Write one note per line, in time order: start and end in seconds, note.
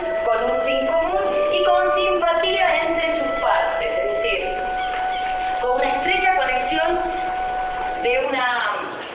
0.00 1.09 E5
1.11 2.19 D5
2.19 4.37 E5
4.39 8.21 F#5